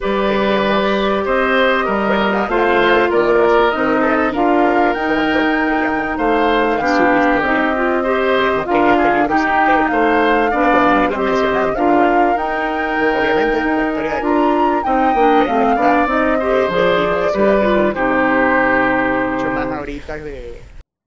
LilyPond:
<<
  \new Staff \with { instrumentName = "flute" } { \time 4/4 \tempo 4 = 97 d''2 dis''2 | f''4 d''4 dis''4 f''4 | g''2 f''2 | dis''2 f''4 g''4 |
f''2 dis''4 f''4 | g''2~ g''8 gis''8 ais''4 | g''4 f''4 dis''4 d''4~ | d''4 c''2. | }
  \new Staff \with { instrumentName = "oboe" } { \time 4/4 b'2 c''4 ais'4 | c''4 ais'4. a'8 ais'4~ | ais'2 c''4 g'4~ | g'4 c''4 ais'8 gis'8 g'4 |
c''4 d''4 c''4 ais'4~ | ais'1 | dis''4. d''4 c''4. | b'4 g'2. | }
  \new Staff \with { instrumentName = "clarinet" } { \time 4/4 g'1 | f'2 dis'4 f'4 | dis'2. d'4 | dis'8 f'8 g'4 f'4 dis'4~ |
dis'4 d'4 g'4 f'4 | dis'2. f'4 | dis'8 d'8 c'8 d'8 dis'8 g'8 gis'4 | g'8 f'8 dis'2. | }
  \new Staff \with { instrumentName = "bassoon" } { \time 4/4 g2 c'4 g4 | a4 ais4 c'4 d'4 | dis'2 a4 b4 | c'2 d'4 dis'4 |
a4 b4 c'4 d'4 | dis'4 dis4 dis'4 d'4 | c'8 ais8 a8 b8 c'4 f4 | g4 c2. | }
>>